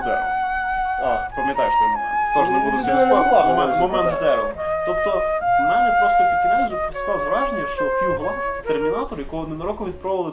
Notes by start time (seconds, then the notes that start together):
0.00 F#5
1.31 G#5
1.54 A#5
1.95 G#5
2.81 F#5
3.65 F5
3.89 D#5
4.10 C#5
4.55 D#5
5.40 F5
6.69 D#5
6.93 C#5
7.76 C5
8.20 C#5
8.64 A#4